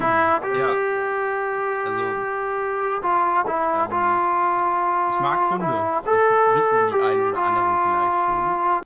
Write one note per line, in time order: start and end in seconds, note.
0.00 0.41 E4
0.43 3.02 G4
3.02 3.45 F4
3.46 3.90 E4
3.91 5.60 F4
5.60 6.03 E4
6.06 6.91 A4
6.91 7.34 G4
7.35 8.83 F4